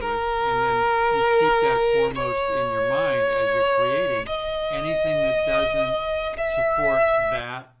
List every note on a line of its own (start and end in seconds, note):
0.00 2.11 A#4
2.15 4.25 C#5
4.26 6.36 D#5
6.37 7.41 E5